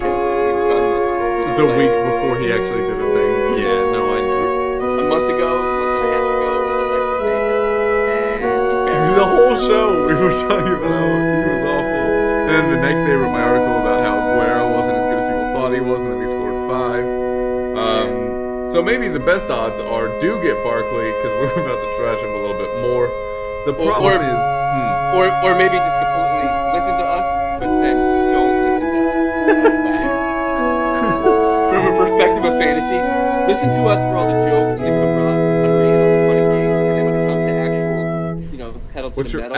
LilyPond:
<<
  \new Staff \with { instrumentName = "flute" } { \time 4/4 \tempo 4 = 50 cis''1 | dis''2 e''4 fis''4 | dis''4 gis''2 fis''4~ | fis''4 dis''2.~ |
dis''1 | f''2. fis''4 | gis''2 fis''8 gis''16 a''16 fis''4~ | fis''4 e''2. | }
  \new Staff \with { instrumentName = "viola" } { \time 4/4 gis'4 ais'4. b'8 cis''4 | b'2. cis''4 | b'1~ | b'1 |
c''1 | cis''2. b'4~ | b'4 cis''4. a'8 b'4~ | b'8 a'8 gis'2. | }
  \new Staff \with { instrumentName = "horn" } { \time 4/4 f'2 fis'2~ | fis'2 gis'4 fis'4~ | fis'4 e'2 dis'4~ | dis'4 fis'2. |
gis'1~ | gis'2. fis'4 | e'2.~ e'8 cis'8 | dis'4 b2. | }
  \new Staff \with { instrumentName = "tuba" } { \time 4/4 cis'4 ais4 fis8 gis8 ais4 | b4 ais4 gis4 ais4 | b4 e8 fis8 gis8 e8 b4~ | b1 |
gis1 | cis2 cis'4 dis'4 | e'8 dis'8 cis'8 b8 a8 fis8 b4 | b,4 e2. | }
>>